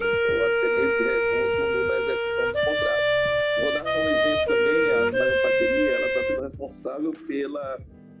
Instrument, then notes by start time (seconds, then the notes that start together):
clarinet
0.00 A#4
2.54 D5
3.84 D#5
4.47 A#4
5.12 C5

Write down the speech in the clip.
ou até mesmo de recurso na execução dos contratos. Vou dar um exemplo também, a Maranhão Parceria, ela está sendo responsável pela